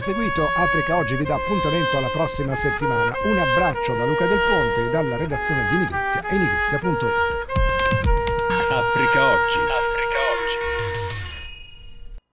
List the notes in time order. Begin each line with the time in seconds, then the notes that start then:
0.00 C#5
1.24 C5
2.50 G#4
2.80 A#4
3.13 C5
3.74 A#4
5.30 G#4
5.91 G4
6.22 G#4
6.82 A#4
7.48 C5
8.05 A#4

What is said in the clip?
seguito. Africa Oggi vi dà appuntamento alla prossima settimana. Un abbraccio da Luca Del Ponte e dalla redazione di Nigrizia e nigrizia.it. Africa Oggi. Africa